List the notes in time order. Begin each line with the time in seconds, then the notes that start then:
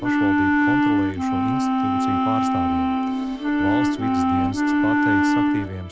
0.00 D4
1.15 C4
3.40 D4
3.96 C4
4.53 D4